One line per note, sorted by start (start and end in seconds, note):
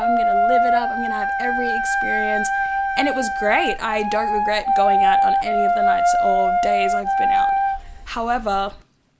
0.00 0.79 F5
0.79 3.79 G5
3.82 4.62 G#5
4.62 5.42 G5
5.42 7.01 F5
7.01 7.81 G5